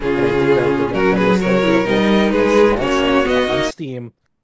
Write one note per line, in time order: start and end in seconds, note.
0.00 0.93 C#3
0.00 1.39 C#4
0.00 0.92 F4
0.00 0.93 G#4
0.92 1.86 F#3
0.92 1.16 F#4
0.92 1.15 A#4
1.15 1.39 G#4
1.15 1.38 B4
1.39 1.63 F#4
1.39 2.32 A#4
1.39 1.87 C#5
1.63 1.84 E4
1.84 2.32 G3
1.84 2.77 D#4
1.84 2.30 D#5
2.30 2.78 G#3
2.30 2.77 G#4
2.30 2.77 B4
2.77 3.25 A#3
2.77 3.24 C#4
2.77 3.70 F#4
2.77 3.27 C#5
3.24 3.47 B3
3.24 3.71 D#5
3.47 3.71 A#3
3.47 3.71 D#4